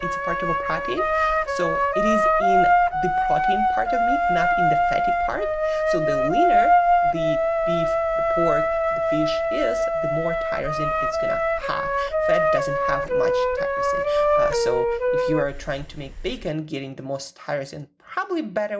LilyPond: \new Staff \with { instrumentName = "flute" } { \time 4/4 \tempo 4 = 124 cis''2 dis''4 cis''4 | dis''4 f''4 fis''2 | f''2. dis''4~ | dis''4 f''4.~ f''16 e''4~ e''16~ |
e''1~ | e''2 dis''4 e''4 | cis''4 dis''4 cis''4 b'4 | cis''4 d''4 ais'4 b'4 | }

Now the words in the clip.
It's a part of a protein. So it is in the protein part of meat, not in the fatty part. So the leaner the beef, the pork, the fish is, the more tyrosine it's gonna have. Fat doesn't have much tyrosine. Uh, so if you are trying to make bacon, getting the most tyrosine, probably better